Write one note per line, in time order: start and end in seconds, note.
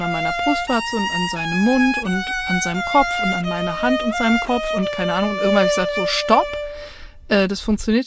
0.00 0.67 F5
0.67 1.35 A#5
1.35 2.04 G#5
2.05 2.74 F#5
2.74 3.43 F5
3.44 4.12 D#5
4.12 4.46 F5
4.47 4.82 D#5
4.82 6.88 D5